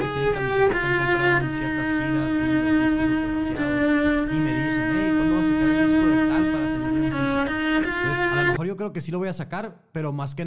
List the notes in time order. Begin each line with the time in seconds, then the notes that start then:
0.00 G#4
0.34 G4
0.72 F4
1.41 D#4
3.56 D4
4.27 D#4
7.11 C#4
7.46 D#4
7.83 F4